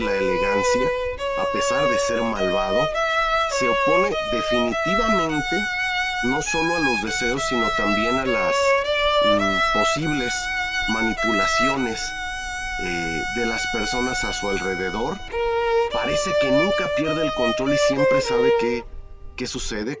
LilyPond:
\new Staff \with { instrumentName = "violin" } { \time 4/4 \tempo 4 = 102 b'2 cis''2 | dis''4 e''4 cis''4 dis''4 | e''4 fis''2 gis''4 | fis''8 e''4. cis''4 d''4 |
e''4 fis''2 e''4 | fis''1~ | fis''2 ais'4 d''4~ | d''4 dis''4 d''8 c''8 ais'4 | }